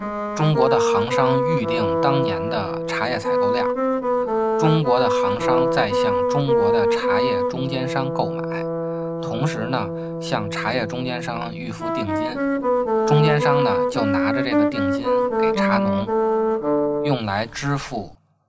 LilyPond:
\new Staff \with { instrumentName = "bassoon" } { \time 4/4 \tempo 4 = 112 gis4 ais4 b4 e4~ | e2 b4 c'8 b8 | a4 b4 e4 b4 | ais4 b4 e2~ |
e1~ | e2 e'8 dis'8 cis'8 b8 | a4 b4 cis'4 d'8 cis'8 | b8 a8 g4 a4 d4 | }